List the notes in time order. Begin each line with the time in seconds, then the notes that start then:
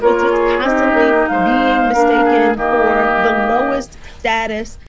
0.00 A#3 F4 A#4 C#5
0.31 G#4
0.60 C4 D#4 G4 D#5
0.93 A#3
1.27 G#3 C5 F5
1.93 A#3 D4 A#4
2.24 G#4
2.55 D#3 A#3 G4 D#5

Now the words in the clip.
was just constantly being mistaken for the lowest status